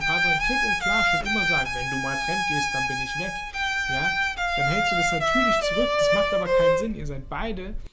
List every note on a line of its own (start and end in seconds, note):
0.00 0.40 G5
0.40 0.80 G#5
0.80 1.22 F5
1.25 1.65 G5
1.65 3.52 G#5
3.53 4.36 G5
4.36 5.20 F5
5.20 5.61 E5
5.61 6.45 D5
6.45 6.87 C5